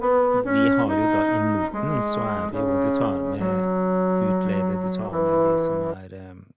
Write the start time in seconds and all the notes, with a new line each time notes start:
0.00 B3
0.44 C#4
0.87 D#4
1.72 G#3
2.52 C#3
3.40 F#3
5.11 E3